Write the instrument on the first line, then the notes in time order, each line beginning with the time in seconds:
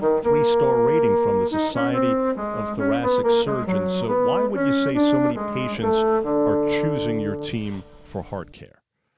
bassoon
0.00 D#3
0.23 A#3
1.50 D#4
1.74 C#4
1.92 C4
2.36 G#3
2.77 C#4
3.02 B3
3.22 A#3
3.46 G#3
3.66 F#3
4.06 B3
4.54 C#4
4.93 D4
5.34 G#3
5.81 A3
6.22 D3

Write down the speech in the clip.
three star rating from the Society of Thoracic Surgeons. So, why would you say so many patients are choosing your team for heart care?